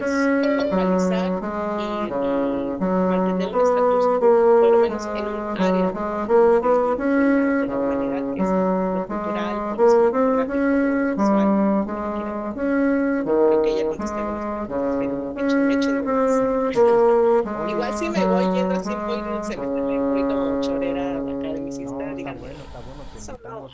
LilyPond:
\new Staff \with { instrumentName = "bassoon" } { \time 4/4 \tempo 4 = 86 cis'4 fis4 gis4 cis4 | fis4 b4 ais4 gis4 | fis8 gis8 ais8 b8 cis'4 cis4 | fis4 gis4 ais8 c'8 cis'4 |
g4 gis4 cis'4 dis4 | gis4 cis4 cis'4 c'4 | ais4 gis4 fis4 gis4 | cis1 | }